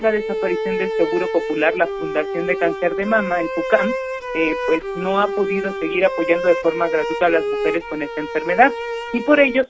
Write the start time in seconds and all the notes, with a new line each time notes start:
0.00 A4
1.82 G4
3.02 C5
4.21 B4
4.81 G4
6.03 C5
6.63 A#4
7.26 G#4
7.80 A#4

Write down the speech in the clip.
la desaparición del Seguro Popular, la Fundación de Cáncer de Mama, el FUCAM, eh, pues no ha podido seguir apoyando de forma gratuita a las mujeres con esta enfermedad y por ello